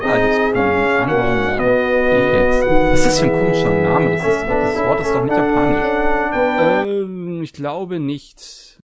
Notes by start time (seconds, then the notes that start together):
0.00 C4 D#4 G#4 D#5
0.53 C#4 F5
1.06 A#3 F#4 F#5
1.56 B3 D#5
2.61 D#3 F#5
3.15 E3 G#4 E5
4.21 A3 C#4 A4
4.47 B3 D4
4.74 C#4 E4
5.01 A3 C#4
5.28 D4 F#5
5.80 C#4
6.31 B3 B4 G5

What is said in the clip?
Ah, ich hab's gefunden. Angormoa. Yes. Was ist das für ein komischer Name? Das, ist, das Wort ist doch nicht japanisch. Ähm, ich glaube nicht.